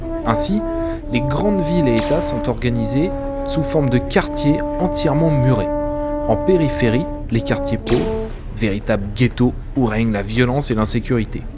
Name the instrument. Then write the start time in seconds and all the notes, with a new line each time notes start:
horn
0.00 E4
0.22 D4
0.47 E4
1.01 D4
2.62 C#4
4.16 D4
7.30 C#4
7.80 A3